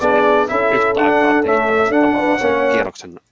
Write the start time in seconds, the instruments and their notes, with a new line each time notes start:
0.00 tuba B3, trombone D4, horn G#4, trumpet D5
0.48 tuba C#4, trombone E4, horn A4, trumpet E5
0.96 tuba D4, trombone D4, trumpet F#5
1.45 trombone A3, tuba C#4, trumpet E5
1.89 tuba D4, trombone D4, trumpet F#5
2.17 horn B4
2.37 tuba A#3, trombone C#4, horn C#5